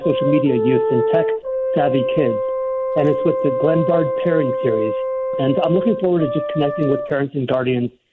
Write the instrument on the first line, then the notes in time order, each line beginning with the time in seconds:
horn
0.00 C5
0.45 A4
1.43 C5
6.18 D5